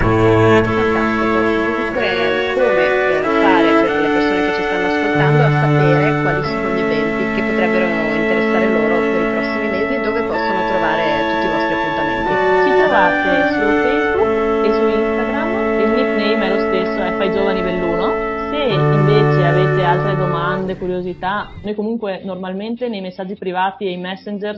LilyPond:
<<
  \new Staff \with { instrumentName = "trumpet" } { \time 4/4 \tempo 4 = 93 cis''1 | d''4 e''4 fis''2~ | fis''2 e''2~ | e''1 |
a''1 | g''4 fis''4 e''2~ | e''1~ | e''4 d''2. | }
  \new Staff \with { instrumentName = "clarinet" } { \time 4/4 e'4 a'2 cis''4 | b'4 a'2.~ | a'1~ | a'1 |
cis''2. d''4~ | d''4 a'2.~ | a'1~ | a'1 | }
  \new Staff \with { instrumentName = "cello" } { \time 4/4 a4 e'2 fis'4~ | fis'4 e'4 d'2~ | d'2 cis'2~ | cis'1 |
e'2. fis'4 | d'2 cis'2~ | cis'1~ | cis'4 fis'2. | }
  \new Staff \with { instrumentName = "double bass" } { \time 4/4 a,4 a2 ais4 | b4 cis'4 d'2 | d2 a2~ | a1~ |
a2. fis4 | b8 cis'8 d'4 a2~ | a1~ | a4 d2. | }
>>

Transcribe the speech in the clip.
Ecco. Fantastico. Dunque, come eh, fare per le persone che ci stanno ascoltando a sapere quali sono gli eventi che potrebbero interessare loro per i prossimi mesi, dove possono trovare tutti i vostri appuntamenti? Ci trovate su Facebook e su Instagram. Il nickname è lo stesso, è Fai Giovani Belluno. Se invece avete altre domande, curiosità, noi comunque normalmente nei messaggi privati e in messenger